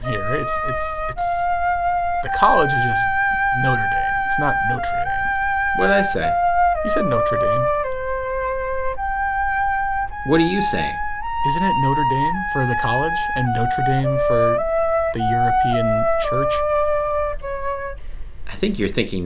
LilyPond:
\new Staff \with { instrumentName = "flute" } { \time 4/4 \tempo 4 = 107 dis''2 f''2 | g''1~ | g''8 f''8 g''2 f''4 | dis''8 d''4. c''2 |
g''2 gis''2 | ais''2 gis''2 | fis''4 d''4 e''4 fis''4 | e''4 d''2 cis''4 | }